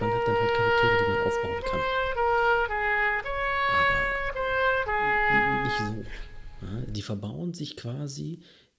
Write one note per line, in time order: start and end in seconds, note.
0.00 1.62 A#4
1.62 2.15 C5
2.15 2.68 A#4
2.68 3.22 G#4
3.24 4.32 C#5
4.35 4.86 C5
4.86 5.94 G#4